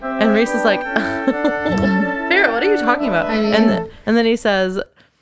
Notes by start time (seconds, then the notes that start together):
0.00 C4 G4 E5
0.42 B3 D4 G5
0.83 C#4 A4
0.90 E4
1.27 D4 F#5
1.70 C#4 E4 A5
1.95 D4
2.14 E4
2.35 G5
2.56 D4 F#5
2.97 G#3 B4 E5
3.42 A3 C#4 A4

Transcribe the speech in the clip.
And Rhys is like, "Feyre, what are you talking about?" I and mean- and then he says,